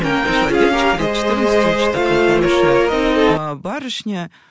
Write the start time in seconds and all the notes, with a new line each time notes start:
0.00 A#3 C#4 A#4 G5
0.25 C4 D#4
0.48 C#4 F4 G#4 F5
0.72 G4 A#4
0.98 G#3 G#4 C5 D#5
1.93 A3 F4 F5
2.41 A#3 A#4 C#5
2.87 C4 D#4 D#5
3.15 A4